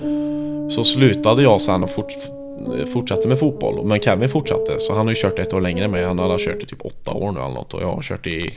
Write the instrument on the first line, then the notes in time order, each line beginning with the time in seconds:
tuba
0.00 D4
1.76 C#4
2.64 B3
3.10 A3
3.55 G#3
4.43 A3
5.72 B3
5.91 A3
6.17 G#3